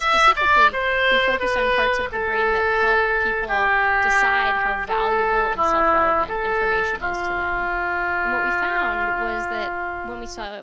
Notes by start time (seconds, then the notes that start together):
0.00 E5
0.36 D5
0.72 C5
1.39 B4
2.12 A4
3.48 G4
4.88 A4
5.56 E4
6.28 A4
7.00 F4